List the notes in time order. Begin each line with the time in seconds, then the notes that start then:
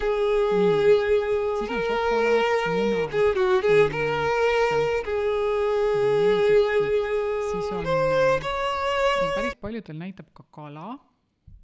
0.00 G#4
1.68 A#4
3.11 G#4
3.35 F#4
3.62 G#4
3.91 A#4
5.04 G#4
7.84 C5
8.42 C#5